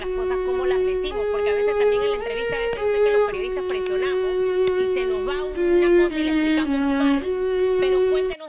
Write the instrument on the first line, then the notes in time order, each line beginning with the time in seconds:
viola
0.00 F#4
1.10 G#4
2.21 A#4
2.76 G#4
3.32 F#4
5.56 F4
6.10 D#4
6.65 C#4
7.21 F#4